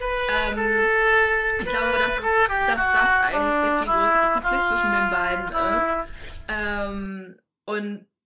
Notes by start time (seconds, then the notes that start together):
0.00 B4
0.56 A4
1.65 B4
2.22 A4
2.48 G4
2.76 F#4
3.31 D4
3.85 E4
4.42 F4
5.51 E4